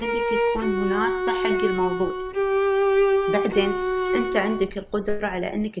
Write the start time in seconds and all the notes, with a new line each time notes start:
0.00 A#4
0.61 F#4
2.33 G4
3.52 F#4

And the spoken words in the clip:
عندك تكون مناسبة حق الموضوع. بعدين أنت عندك القدرة على أنك